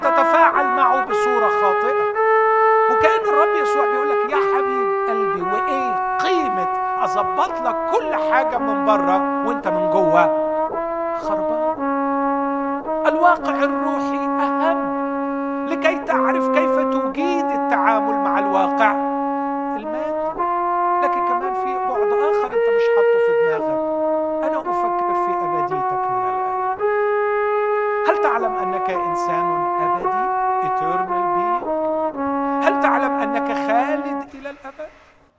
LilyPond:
\new Staff \with { instrumentName = "trombone" } { \time 4/4 \tempo 4 = 56 e'8 fis'8 gis'4 a'4 gis'4 | g'4 fis'2 e'8 dis'8 | cis'4 dis'4 e'8 dis'8 cis'4 | dis'8 cis'2~ cis'8 c'4 |
cis'2~ cis'8 dis'8 f'4 | fis'8 gis'8 ais'4 dis'4 f'4 | fis'4 gis'4. fis'8 f'4 | fis'4 f'8 dis'8 cis'2 | }